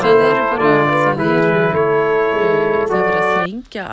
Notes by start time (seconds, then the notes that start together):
0.00 A3 E4 A4 C5
0.57 D3 F4 D5
0.87 B4
1.16 E3 E4 G#4 B4
1.72 A3 A4 C#5
2.31 G#3
2.89 F#3 F#4 D5